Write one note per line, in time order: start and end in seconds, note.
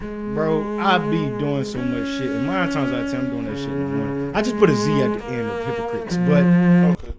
0.00 1.74 G#3
1.76 3.47 C#4
3.47 4.34 C#3
4.36 5.19 G#3
5.19 6.06 A#3
6.10 6.95 F3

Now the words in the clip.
Bro. I be doing so much shit, and nine times out of ten, I'm doing that shit in the morning. I just put a Z at the end of hypocrites, but Okay.